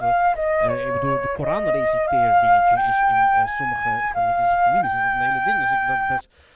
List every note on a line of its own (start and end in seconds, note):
0.00 0.34 F5
0.35 0.68 D#5
0.68 1.37 C#5
1.41 2.07 D#5
2.07 2.76 F5
2.76 3.44 G5
3.44 4.13 G#5
4.14 4.82 F5
4.82 6.20 G5